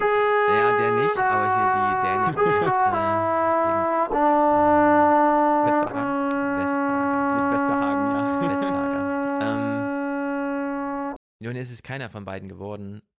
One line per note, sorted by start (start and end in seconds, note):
0.00 1.16 G#4
1.16 2.33 F#4
2.37 2.65 G#4
2.65 2.92 F#4
2.92 4.10 E4
4.12 5.89 D4
5.90 11.16 C#4